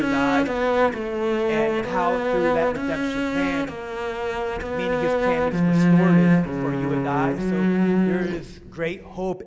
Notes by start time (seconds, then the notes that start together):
0.00 C#4
0.46 B3
0.93 A3
1.84 B3
2.75 C#4
3.68 A#3
4.61 B3
5.52 F3
6.45 C#3
7.37 F#3